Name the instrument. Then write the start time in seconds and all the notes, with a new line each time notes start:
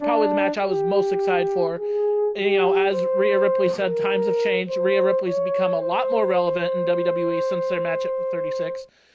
horn
0.00 D4
0.59 G4
1.76 G#4
2.34 G4
2.90 C5
3.78 A#4
4.67 C5
5.25 C#5
5.81 C5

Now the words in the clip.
probably the match I was most excited for. You know, as Rhea Ripley said, times have changed. Rhea Ripley's become a lot more relevant in WWE since their match at 36.